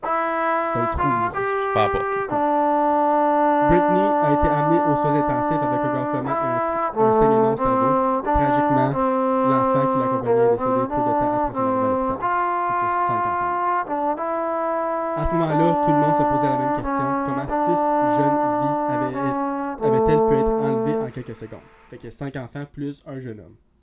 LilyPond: \new Staff \with { instrumentName = "trombone" } { \time 4/4 \tempo 4 = 91 e'4. f'8 g'4. d'8~ | d'1~ | d'4. e'4 a4 c'8~ | c'8 d'4 c'2 ais8 |
c'8 d'4 c'4 f'4.~ | f'4 d'8 e'2 d'8~ | d'4. cis'4 d'4.~ | d'4 cis'4 a2 | }